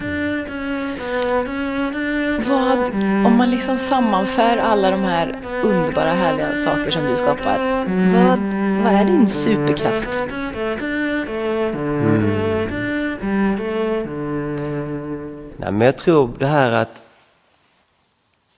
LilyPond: \new Staff \with { instrumentName = "cello" } { \time 4/4 \tempo 4 = 124 d'4 cis'4 b4 cis'4 | d'4 b4 g4 c'4~ | c'2.~ c'16 b8.~ | b16 c'4 d'4 b4 c'8.~ |
c'16 fis4 g2 d8.~ | d16 a8 b8 cis'8 a8 d'4 a8.~ | a16 d4 a4 d'4 g8. | a4 d2. | }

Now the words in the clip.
Mm. Vad, om man liksom sammanför alla de här underbara härliga saker som du skapar, vad, vad är din superkraft? Mm. Nej, men jag tror det här att...